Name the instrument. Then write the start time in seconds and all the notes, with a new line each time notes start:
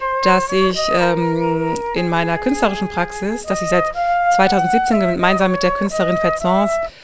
flute
0.00 C5
0.47 C#5
0.74 D#5
0.99 A#4
1.95 G#4
3.44 D#5
3.94 F5
4.42 F#5
4.91 E5
5.19 D#5
5.39 C#5
5.89 D#5
6.39 E5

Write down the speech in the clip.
dass ich ähm, in meiner künstlerischen Praxis, dass ich seit 2017 gemeinsam mit der Künstlerin Fetzons